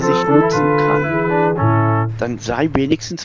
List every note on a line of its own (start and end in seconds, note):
0.00 0.26 F3
0.00 0.26 C4
0.00 1.05 A4
0.00 0.51 A4
0.26 0.52 E3
0.26 0.40 D4
0.40 0.52 E4
0.51 1.06 D3
0.51 1.01 F4
0.51 1.55 B4
1.01 1.58 E3
1.01 1.27 E4
1.10 1.59 G#4
1.28 1.54 D4
1.56 2.11 A2
1.56 2.08 C#4
1.56 2.11 E4
1.56 2.09 A4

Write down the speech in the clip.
sich nutzen kann, dann sei wenigstens